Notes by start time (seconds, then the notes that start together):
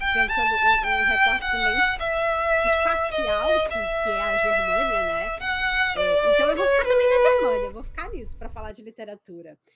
0.00 G5
0.28 A5
0.83 G5
1.41 F#5
1.99 E5
3.11 D#5
3.70 E5
5.39 F#5
5.96 D5
6.56 C#5
6.84 B4